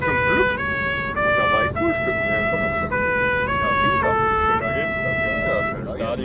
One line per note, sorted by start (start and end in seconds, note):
0.00 0.57 B4
0.57 1.15 C#5
1.15 1.73 D5
1.75 2.90 E5
2.90 3.47 B4
3.47 4.02 C#5
4.02 4.60 A4
4.60 5.76 E5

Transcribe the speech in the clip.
Zum Glück. Und dann war ich frühstücken im, in der Finca. Schöner geht's doch gar nicht. Ja, schöner ich da die.